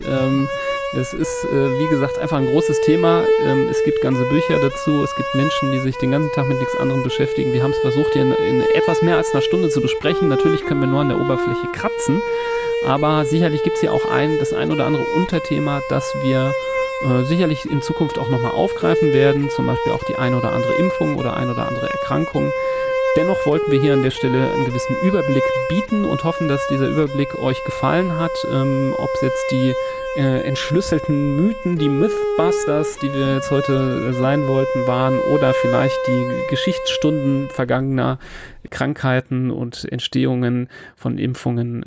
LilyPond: \new Staff \with { instrumentName = "violin" } { \time 4/4 \tempo 4 = 51 cis''4 b'4 a'4. b'8 | cis''4 b'4 a'2~ | a'8 g'8 f'4 ais'4 a'4~ | a'8 ais'8 c''2 ais'4 |
a'8 ais'8 c''4 cis''4 c''4 | gis'8 ais'8 c''4 cis''4 c''4~ | c''2. gis'4 | cis''4 c''2. | }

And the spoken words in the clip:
Ähm, es ist, äh, wie gesagt, einfach ein großes Thema. Ähm, es gibt ganze Bücher dazu. Es gibt Menschen, die sich den ganzen Tag mit nichts anderem beschäftigen. Wir haben es versucht, hier in, in etwas mehr als einer Stunde zu besprechen. Natürlich können wir nur an der Oberfläche kratzen, aber sicherlich gibt es hier auch ein, das ein oder andere Unterthema, das wir äh, sicherlich in Zukunft auch nochmal aufgreifen werden, zum Beispiel auch die eine oder andere Impfung oder ein oder andere Erkrankung. Dennoch wollten wir hier an der Stelle einen gewissen Überblick bieten und hoffen, dass dieser Überblick euch gefallen hat. Ähm, Ob es jetzt die äh, entschlüsselten Mythen, die Mythbusters, die wir jetzt heute sein wollten, waren oder vielleicht die Geschichtsstunden vergangener Krankheiten und Entstehungen von Impfungen.